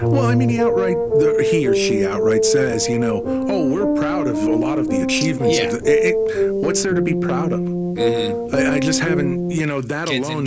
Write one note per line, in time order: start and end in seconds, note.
0.00 0.54 A#2
0.56 1.09 A#3
1.09 1.63 A3
1.63 2.15 G3
2.15 2.69 A3
2.69 3.23 A#3
3.24 3.78 C4
3.80 4.33 D4
4.33 4.87 D#4
4.88 5.39 C4
5.39 5.80 A#3
5.84 6.34 A3
6.34 6.88 G3
6.90 7.96 F3
7.96 8.50 A#3
8.53 9.04 C4
9.04 9.58 F3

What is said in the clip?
Well, I mean, he outright, the, he or she outright says, you know, oh, we're proud of a lot of the achievements. Yeah. Of the, it, it, what's there to be proud of? Mm-hmm. I, I just haven't, you know, that Kids alone.